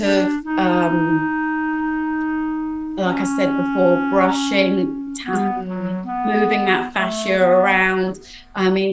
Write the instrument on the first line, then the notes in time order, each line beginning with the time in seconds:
clarinet
0.00 D4
0.42 D#4
3.03 C#4
5.23 B3
5.63 F#3
6.04 B3
6.95 A3
7.38 B3